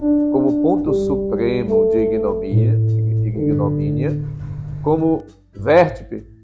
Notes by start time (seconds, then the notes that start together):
0.00 D4
0.85 G3
1.67 A3
2.51 A2
3.37 D3